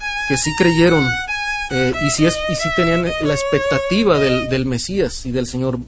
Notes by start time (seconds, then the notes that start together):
0.00 G#5
0.43 A#5
0.87 F#5
1.27 G#5
1.70 F#5
1.93 E5
2.18 D#5
2.59 E5
3.06 D#5
3.25 C#5
4.12 D#5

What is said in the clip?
que sí creyeron eh, y, sí es, y sí tenían la expectativa del, del Mesías y del Señor,